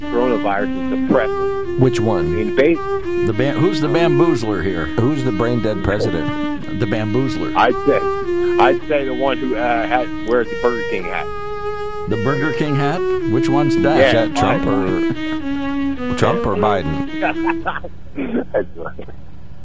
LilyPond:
\new Staff \with { instrumentName = "viola" } { \time 4/4 \tempo 4 = 109 d'4 c'4 g'4 f'4~ | f'4 g'8 f'8 dis'4 f'4 | dis'2. d'4 | dis'2 g'4 f'4 |
dis'2. ais'4 | gis'2 ais'4 gis'8 fis'8 | e'4. dis'8 cis'4 e'8 dis'8 | cis'4 b8 ais8 gis8 cis'8 dis'8 e'8 | }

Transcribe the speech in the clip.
coronavirus and suppress them. Which one? I one? mean, bas- The ba- who's the bamboozler here? Who's the brain dead president? The bamboozler. I'd say, I'd say the one who uh, had wears the Burger King hat. The Burger King hat. Which one's Is that? that Trump or Trump or Biden? That's right.